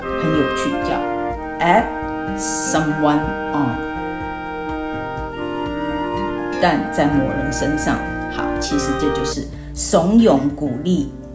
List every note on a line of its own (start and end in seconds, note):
0.00 0.67 C4
0.00 0.67 G4
0.00 1.00 C5
0.00 0.68 D#5
0.67 1.34 D4
0.67 1.35 F4
0.67 1.36 F5
1.01 8.67 A#4
1.35 2.67 D#4
1.35 5.36 D#4
1.35 5.31 G5
2.67 4.65 D#3
4.65 5.31 D#4
5.31 6.66 D4
5.31 5.69 F4
5.31 6.31 A#5
5.71 6.00 D#4
6.00 6.67 F4
6.35 6.67 G#5
6.66 8.33 D#4
6.66 9.33 G5
8.33 8.68 D4
8.33 8.66 F4
8.67 9.00 C4
8.67 9.33 G4
8.67 9.33 D#5
9.00 9.33 A#3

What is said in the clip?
很有趣，叫 add someone on，但在某人身上。好，其实这就是怂恿鼓励